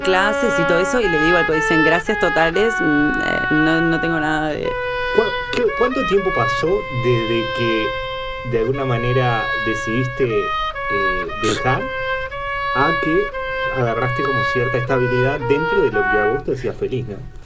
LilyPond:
\new Staff \with { instrumentName = "oboe" } { \time 4/4 \tempo 4 = 117 cis'2 gis'4 a'4 | gis'4 fis'2.~ | fis'4 b'2 cis''8 dis''8 | cis''4 c''2.~ |
c''4 cis''2. | dis''4 cis''4 dis''8 cis''8 c''4 | cis''2 c''4 cis''4~ | cis''4 b'4 ais'4 fis'4 | }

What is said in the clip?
clases y todo eso y le digo al dicen gracias totales, mm, eh, no, no tengo nada de... ¿Cu- qué- ¿Cuánto tiempo pasó desde que de alguna manera decidiste eh, dejar a que agarraste como cierta estabilidad dentro de lo que a vos te hacía feliz, ¿no?